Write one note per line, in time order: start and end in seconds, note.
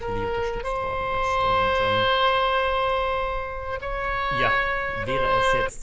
0.00 0.63 A#4
0.63 3.79 C5
3.80 5.06 C#5
5.06 5.69 C5